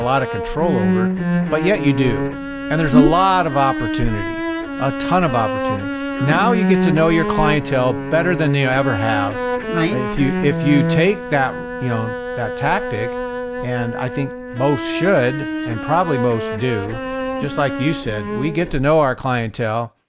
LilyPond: \new Staff \with { instrumentName = "cello" } { \time 4/4 \tempo 4 = 103 ais4 fis4 f8 dis8 cis4 | cis'2 dis'4 e'4 | cis'4 c'4 cis'4 fis4 | gis4 cis2 cis'4 |
b8 a8 gis8 fis8 e4 b4~ | b1~ | b4 e'4 dis'4 cis'8 b8 | a8 ais8 c'4 cis'4 gis4 | }